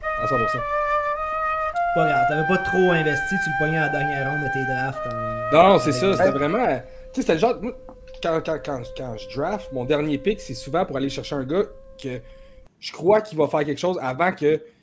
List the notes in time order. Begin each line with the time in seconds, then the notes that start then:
0.02 D#5
0.57 D5
1.14 D#5
1.73 F5
2.30 G5
4.91 D#5
6.64 C5